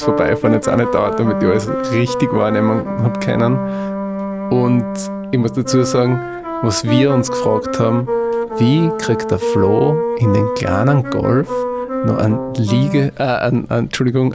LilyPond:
\new Staff \with { instrumentName = "bassoon" } { \time 4/4 \tempo 4 = 147 d4 d'8 c'8 b8 a8 g4 | c'4 b4 c'4 g4~ | g1~ | g4.~ g16 c'4 f'4 e'16~ |
e'8. d'8 c'8 b4 c'4 ais16~ | ais8. a2~ a16 ais4~ | ais4 b4 c'4 cis'8 c'8 | b4 c'4 c4 g4 | }